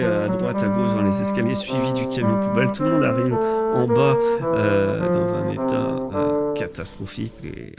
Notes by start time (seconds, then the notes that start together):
0.00 F3
0.26 F#3
0.52 G3
1.66 C3
2.20 G3
2.78 C4
3.30 A3
3.87 A#3
4.39 E3
4.98 F3
5.54 C3
6.11 D3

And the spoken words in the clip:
à droite, à gauche dans les escaliers, suivi du camion poubelle. Tout le monde arrive en bas euh, dans un état euh, catastrophique. Les,